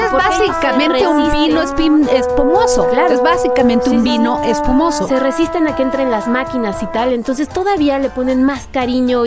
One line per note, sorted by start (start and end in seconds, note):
0.00 0.49 F#4
0.49 1.00 E4
1.01 1.50 D4
1.50 2.01 C#4
2.04 4.05 B3
4.05 5.07 D4
5.10 7.11 E4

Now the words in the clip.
es básicamente un vino espim- espumoso. Claro. Es básicamente Sí, un sí, vino espumoso. se resisten a que entren las máquinas y tal, entonces todavía le ponen más cariño